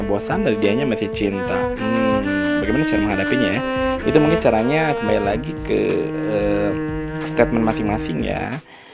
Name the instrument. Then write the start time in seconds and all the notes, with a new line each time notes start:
cello
0.00 A3
1.32 B3
1.79 C4
2.23 D4
2.65 D#4
3.13 D4
3.54 C4
4.01 A3
4.42 A#3
5.34 D#3